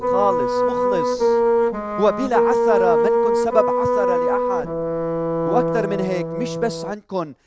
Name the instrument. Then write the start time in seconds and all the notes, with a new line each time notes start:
bassoon
0.00 B3
1.19 A#3
1.71 G#3
2.32 A#3
3.49 B3
4.63 E3